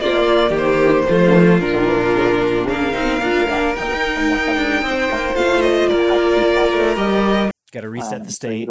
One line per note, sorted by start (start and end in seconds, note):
0.00 0.50 A#3
0.00 1.07 A#3
0.00 0.49 F4
0.00 0.54 D5
0.49 1.03 D#3
0.49 1.03 G4
0.57 1.60 C5
1.08 1.61 F3
1.08 1.60 A3
1.08 2.69 F4
1.60 2.68 A#2
1.60 2.92 D4
1.60 2.67 A#4
2.69 2.93 A#3
2.69 4.83 A#4
2.69 3.75 F5
2.92 3.20 C4
2.92 3.19 D#4
3.21 3.48 D4
3.21 3.48 F4
3.48 3.75 A#3
3.48 3.75 D4
3.75 4.56 D#4
3.75 5.35 D#4
3.75 5.35 G5
4.56 4.82 D4
4.82 5.09 C4
4.82 5.90 C5
5.11 5.34 A#3
5.34 5.88 A3
5.34 6.95 F4
5.34 5.61 F5
5.61 5.88 D#5
5.88 6.73 A#3
5.88 7.50 A#4
5.88 6.95 D5
6.73 6.96 A3
6.95 7.49 G3
6.95 7.49 G4
6.95 7.49 D#5